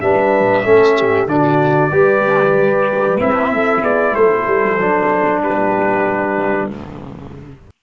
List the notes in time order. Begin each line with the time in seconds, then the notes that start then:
0.00 G3 D4 B4 E5
0.63 A3 C#4 A4
0.97 G4
1.26 D3 D4 F#4 D5
1.91 G3 G4 B4
3.19 C4 E4 E5
3.53 A4
3.81 B3 G#4 D5
4.14 A3 A4 C5
4.47 G3
4.79 F#3 D4
5.42 G3 G4 B4